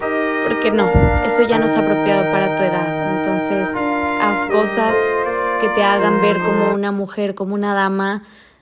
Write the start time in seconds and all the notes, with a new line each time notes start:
0.00 D#4 G4 A#4 D#5
0.73 A#3 D4 F5
1.48 D#3 D#4 G5
3.00 D#4
3.73 D4 F4 F5
4.47 G3 G4 D#5
4.85 A3 F4 C5
5.25 A#3 D5
5.62 A#4
5.99 F3 C5
6.39 D#4 A4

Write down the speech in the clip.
porque no, eso ya no es apropiado para tu edad. Entonces, haz cosas que te hagan ver como una mujer, como una dama,